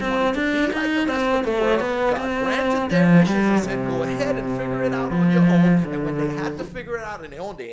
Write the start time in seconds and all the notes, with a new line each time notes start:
0.00 C4
0.34 D4
0.73 D#4
1.08 C4
1.44 A3
1.80 B3
2.17 C4
2.90 F3
3.26 G3
3.64 C3
5.11 F3
5.84 D3